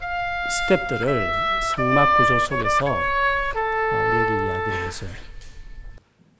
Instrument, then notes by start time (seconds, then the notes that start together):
oboe
0.00 F5
1.06 E5
1.77 D5
2.50 C#5
2.63 D5
2.85 C#5
3.54 A4